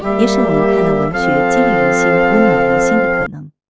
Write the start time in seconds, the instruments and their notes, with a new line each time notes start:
0.00 bassoon G3, horn A#3, viola G4, trumpet E5
1.10 bassoon F3, horn C4, viola A4, trumpet F5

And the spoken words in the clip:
也使我们看到文学激励人心、温暖人心的可能。